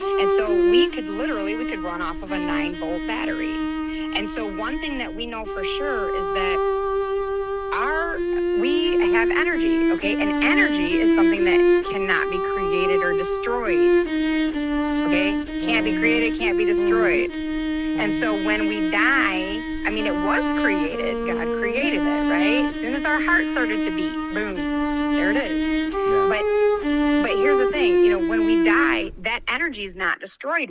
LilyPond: \new Staff \with { instrumentName = "viola" } { \time 4/4 \tempo 4 = 66 g'8 f'8 dis'4. d'8 dis'4~ | dis'2 g'2~ | g'4 f'4. e'8 d'4 | e'8 f'8 g'2 f'8 dis'8 |
d'4 dis'4 f'4 dis'4~ | dis'2 d'4 ais4 | d'4 dis'2 d'4 | dis'8 g'8 gis'8 d'8 g'8 f'8 e'4 | }